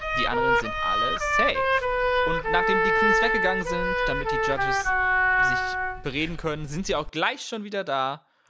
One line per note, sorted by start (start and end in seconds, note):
0.00 0.30 D#5
0.31 0.62 A#4
0.63 1.20 D#5
1.20 1.50 D5
1.53 1.81 C5
1.81 2.41 B4
2.44 3.64 A4
3.64 4.24 B4
4.24 4.55 A4
4.56 4.83 G4
4.83 6.05 F#4